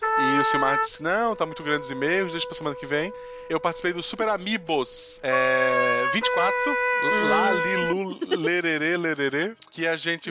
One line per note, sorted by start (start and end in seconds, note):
0.02 0.90 A4
0.90 5.29 B4
5.29 6.18 C#5
6.21 7.93 B4